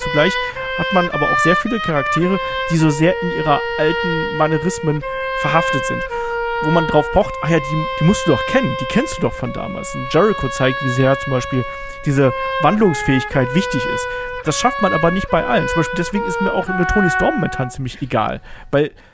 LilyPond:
\new Staff \with { instrumentName = "oboe" } { \time 4/4 \tempo 4 = 108 b'4 c''4 d''4 dis''8 d''8 | c''4 ais'2.~ | ais'4 c''2 ais'4~ | ais'4 c''2.~ |
c''4 cis''2.~ | cis''2 c''4 gis'4 | b'2 cis''4. b'8~ | b'4 ais'4 fis'2 | }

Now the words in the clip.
Zugleich hat man aber auch sehr viele Charaktere, die so sehr in ihrer alten Manierismen verhaftet sind wo man drauf pocht, ach ja, die, die musst du doch kennen, die kennst du doch von damals. Und Jericho zeigt, wie sehr zum Beispiel diese Wandlungsfähigkeit wichtig ist. Das schafft man aber nicht bei allen. Zum Beispiel deswegen ist mir auch eine Tony Storm momentan ziemlich egal, weil.